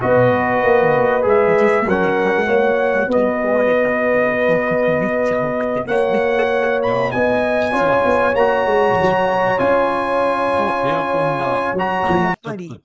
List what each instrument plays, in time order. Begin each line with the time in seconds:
0.00 tuba B3, trombone F#4, horn B4, trumpet D#5
0.63 tuba A#3
1.22 tuba G#3, trombone G#4, trumpet E5
1.85 tuba F#3, trombone C#4, horn A#4, trumpet F#5
2.45 tuba A#3, trombone F#4, horn C#5
3.07 tuba B3, horn B4, trumpet D#5
5.87 tuba A#3, horn C#5, trumpet F#5
6.82 trumpet B5
7.11 tuba B3, horn D#5, trumpet G#5
7.71 tuba C#4, trombone F4, horn C#5
8.05 tuba B3
8.35 tuba A#3, trombone F#4, trumpet A#5
8.65 tuba G#3
9.01 tuba F#3
9.58 tuba C#4, trombone F4, trumpet G#5
11.73 tuba F#3, trombone F#4, trumpet A#5
12.08 tuba F3